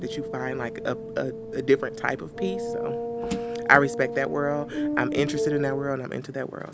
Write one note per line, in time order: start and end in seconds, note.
0.00 2.35 A3
2.35 4.70 A#3
4.73 5.31 D4
5.31 5.90 A3